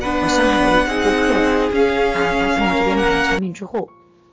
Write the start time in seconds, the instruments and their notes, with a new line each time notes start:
0.00 cello B3, viola D4, violin B4 F#5
0.86 cello C4, viola D#4, violin G#4
1.71 cello C#4, viola C#4, violin F5
2.58 cello A#3, violin A#4
2.96 violin F#5